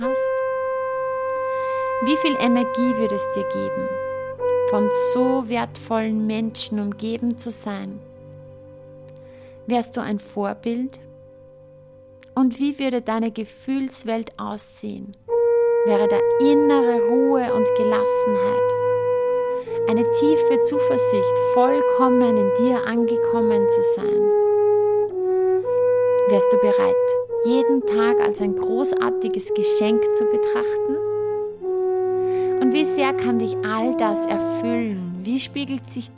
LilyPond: \new Staff \with { instrumentName = "horn" } { \time 4/4 \tempo 4 = 55 c''1 | b'4 c''2.~ | c''1~ | c''2 ais'2 |
b'2 ais'4 b'4~ | b'4 ais'4 gis'4 fis'8 b'8~ | b'4 ais'8 gis'8 fis'4 gis'4~ | gis'4 fis'2 e'4 | }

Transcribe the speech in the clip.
hast? Wie viel Energie würde es dir geben, von so wertvollen Menschen umgeben zu sein? Wärst du ein Vorbild? Und wie würde deine Gefühlswelt aussehen? Wäre da innere Ruhe und Gelassenheit? Eine tiefe Zuversicht, vollkommen in dir angekommen zu sein? Wärst du bereit, jeden Tag als ein großartiges Geschenk zu betrachten? Und wie sehr kann dich all das erfüllen? Wie spiegelt sich